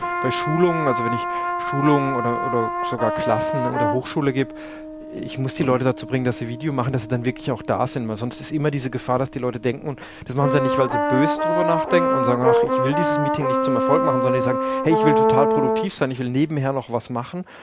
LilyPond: \new Staff \with { instrumentName = "trombone" } { \time 4/4 \tempo 4 = 121 f'1~ | f'2 dis'4. d'8 | dis'1~ | dis'1~ |
dis'1~ | dis'4 c'4 d'4 dis'4 | c'4 ais8 c'8 d'4 c'4~ | c'2 a2 | }